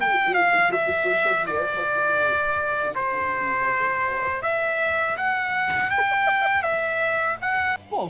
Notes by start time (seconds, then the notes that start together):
0.00 G5
0.34 F5
0.71 E5
1.46 D5
2.95 C5
4.42 E5
5.16 F#5
5.90 G5
6.62 E5
7.41 F#5